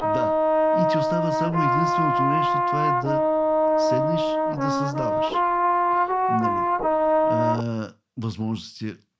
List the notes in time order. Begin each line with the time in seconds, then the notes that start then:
0.00 D#4
1.53 F4
3.04 D#4
4.56 C#4
4.93 D#4
5.32 F4
6.08 F#4
6.41 F4
6.82 D#4